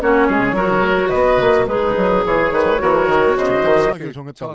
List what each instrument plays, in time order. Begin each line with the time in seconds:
0.00 bassoon A#3, clarinet C#4, oboe F#4, flute C#5
0.27 bassoon G#3, oboe G#4
0.52 bassoon F#3, clarinet F#4, oboe A#4
1.09 bassoon B3, oboe B4, flute D#5
1.40 bassoon A#3
1.67 bassoon G#3, oboe D#4, clarinet G#4, flute B4
1.96 bassoon F#3
2.25 bassoon E3, oboe G#4, flute C#5
2.51 bassoon D#3, oboe B4
2.78 bassoon E3, clarinet F#4, oboe A#4
3.06 bassoon D#3
3.36 bassoon C#3, oboe C5, flute D#5
3.64 bassoon D#3